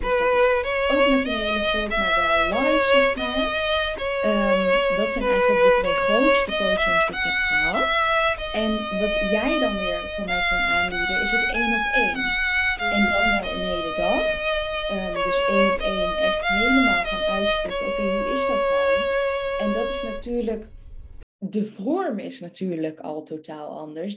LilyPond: \new Staff \with { instrumentName = "violin" } { \time 4/4 \tempo 4 = 95 b'4 cis''4 dis''4 e''4 | cis''4 dis''4~ dis''16 cis''4.~ cis''16~ | cis''16 b'4 cis''4 dis''8 e''8 fis''8.~ | fis''16 e''4 dis''2~ dis''8.~ |
dis''16 f''4 fis''4 gis''4 fis''8.~ | fis''16 f''4 dis''2~ dis''8. | cis''4 dis''4 f''4 dis''4 | cis''1 | }